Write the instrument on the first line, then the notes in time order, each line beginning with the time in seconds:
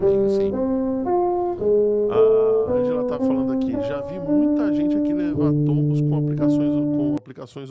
tuba
0.00 G3
0.52 C4
1.05 F4
1.59 G#3
2.13 A3
2.66 B3
3.19 C4
3.73 C#4
4.26 D4
5.34 D3
6.38 D4